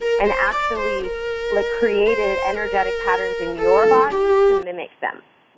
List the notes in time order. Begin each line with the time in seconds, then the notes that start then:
0.00 A#4
0.25 C5
0.52 D5
0.76 C5
1.03 A#4
2.06 C5
2.54 A#4
3.58 A4
4.10 G4